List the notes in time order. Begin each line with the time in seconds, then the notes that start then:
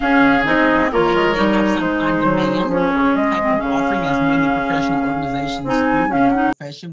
0.00 C#4 G#4 F5
0.44 C4 D#4 D#5
0.91 A#3 F4 A#4 C#5
1.14 G#3
1.35 G3 D#4
1.78 G#3 G#4 C5
2.24 F#3
2.68 F3 C#4 C#5
2.94 C#3
3.15 G#3 D#5
3.40 C4
3.57 C#3 C#4 F5
5.63 C4 D#4 G#5
6.08 C#4 F5
6.29 D#4 F#5